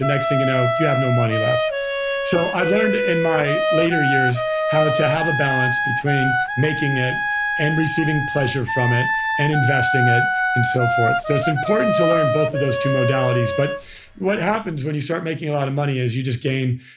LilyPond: \new Staff \with { instrumentName = "clarinet" } { \time 4/4 \tempo 4 = 139 e''2. dis''4 | cis''2 b'2 | dis''4 fis''4 dis''2 | gis''2 fis''4 gis''4~ |
gis''1 | a''2 fis''2~ | fis''4 f''4 dis''8 f''16 fis''16 dis''4~ | dis''4 cis''2. | }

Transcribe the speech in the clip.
And next thing you know, you have no money left. So I learned in my later years how to have a balance between making it and receiving pleasure from it and investing it and so forth. So it's important to learn both of those two modalities. But what happens when you start making a lot of money is you just gain,